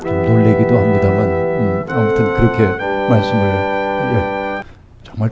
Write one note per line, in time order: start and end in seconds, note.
0.00 1.86 E3
0.00 1.86 B3
0.00 1.85 G4
0.00 1.87 E5
1.86 2.81 A3
1.86 2.78 C4
1.86 2.78 A4
1.86 2.79 F#5
2.78 4.62 G3
2.78 4.62 D4
2.78 4.62 B4
2.78 4.62 G5